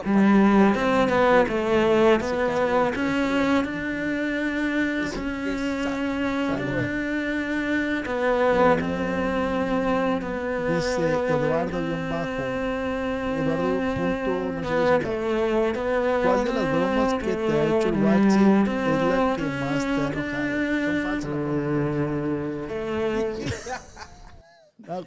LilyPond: \new Staff \with { instrumentName = "cello" } { \time 4/4 \tempo 4 = 82 g4 c'8 b8 a4 b4 | cis'4 d'2 cis'4~ | cis'4 d'2 b4 | c'2 b2 |
c'1 | b8 a4 b4 c'4 a8~ | a8 g4 c'4 cis'4 d'8~ | d'4 d2 a4 | }